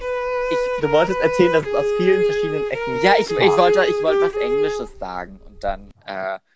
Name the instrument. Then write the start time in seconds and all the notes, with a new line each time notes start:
violin
0.00 B4
0.81 A#4
1.08 B4
1.64 G#4
2.72 A#4
3.27 G#4
4.06 G4
4.33 G#4